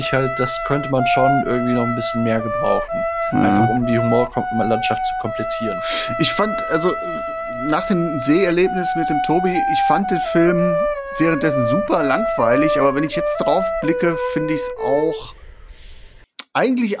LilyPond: \new Staff \with { instrumentName = "flute" } { \time 4/4 \tempo 4 = 126 e''2 f''4 e''4~ | e''4 d''4 e''4 fis''4 | e''4 fis''2 e''4~ | e''1~ |
e''2 fis''2 | g''4 fis''8 e''8 d''4 cis''4 | d''4 e''4 d''4 cis''8 d''8 | e''4 b'2 a'4 | }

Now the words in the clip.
ich halt, das könnte man schon irgendwie noch ein bisschen mehr gebrauchen. Mhm. Einfach um die Humorlandschaft zu komplettieren. Ich fand, also nach dem Seherlebnis mit dem Tobi, ich fand den Film währenddessen super langweilig, aber wenn ich jetzt drauf blicke, finde ich es auch eigentlich